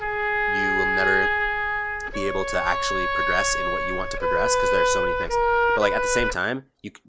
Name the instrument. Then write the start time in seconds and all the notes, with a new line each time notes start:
oboe
0.00 G#4
2.13 C#5
4.21 B4
5.29 A#4
5.80 B4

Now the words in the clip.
you will never be able to actually progress in what you want to progress because there are so many things. But like at the same time, you